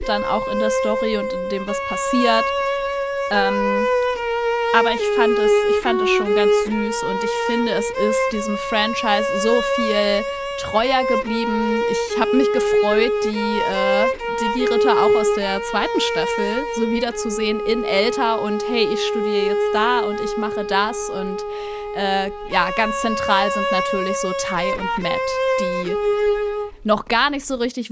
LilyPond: \new Staff \with { instrumentName = "violin" } { \time 4/4 \tempo 4 = 72 c''2 cis''2 | b'4 ais'4 gis'4 fis'8 gis'8 | ais'4. c''8 cis''2~ | cis''4 c''8 ais'4 gis'4. |
ais'8 c''8 ais'8 gis'4 ais'4.~ | ais'8 gis'2.~ gis'8~ | gis'2. cis''4~ | cis''4. c''16 ais'16 c''4 gis'4 | }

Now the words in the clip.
dann auch in der Story und in dem, was passiert. Ähm, aber ich fand es, ich fand es schon ganz süß und ich finde, es ist diesem Franchise so viel treuer geblieben. Ich habe mich gefreut, die äh, Digi-Ritter auch aus der zweiten Staffel so wiederzusehen in älter und hey, ich studiere jetzt da und ich mache das und äh, ja, ganz zentral sind natürlich so Tai und Matt, die noch gar nicht so richtig